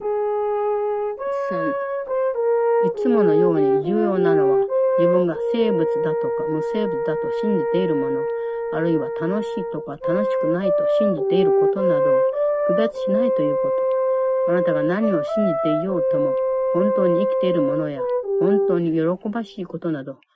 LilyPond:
\new Staff \with { instrumentName = "horn" } { \time 4/4 \tempo 4 = 102 gis'2 cis''4. c''8 | ais'4 gis'4 g'8 f'8 g'4 | c''4 ais'2.~ | ais'1~ |
ais'4 c''4 d''4 g'4 | c''4 d''4 c''2~ | c''4. d''8 e''4 c''4~ | c''2~ c''8 b'8 g'4 | }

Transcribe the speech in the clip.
3. いつものように重要なのは自分が生物だとか無生物だと信じているもの、あるいは楽しいとか楽しくないと信じていることなどを区別しないということ。あなたが何を信じていようとも、本当に生きているものや、本当に喜ばしいことなど、